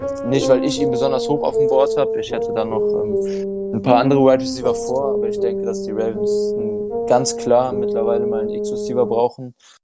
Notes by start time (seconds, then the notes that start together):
0.00 C#4
0.40 C4
0.77 A#3
1.51 A3
2.30 A#3
2.71 G#3
3.08 G3
3.84 C4
4.62 A#3
5.00 G#3
5.37 G3
6.14 G#3
6.90 A#3
7.70 G#3